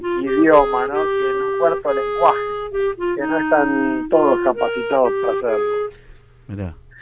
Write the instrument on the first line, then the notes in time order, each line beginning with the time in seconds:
clarinet
0.00 F4
0.24 G4
0.47 G#4
0.91 G4
1.84 G#4
2.71 G4
2.97 F4
3.17 D#4
4.08 F4
4.54 A#4
5.02 G4
5.44 G#4